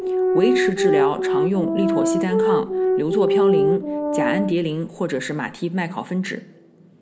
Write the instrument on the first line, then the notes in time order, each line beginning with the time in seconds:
horn
0.00 F#4
0.75 G4
1.14 F#4
1.53 E4
2.28 A4
2.66 F#4
3.07 G4
3.80 D4